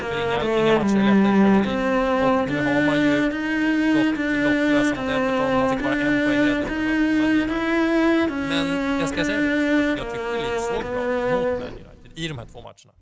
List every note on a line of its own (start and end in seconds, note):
0.00 0.40 A#3
0.40 0.80 A3
0.80 1.64 G3
1.64 2.47 C4
2.48 3.31 D4
3.31 4.14 D#4
4.16 4.95 D4
4.95 5.78 C4
5.80 6.63 D4
6.67 7.48 D#4
7.48 8.29 E4
8.29 9.12 C#4
9.14 9.97 D4
9.97 10.81 A#3
10.81 11.65 B3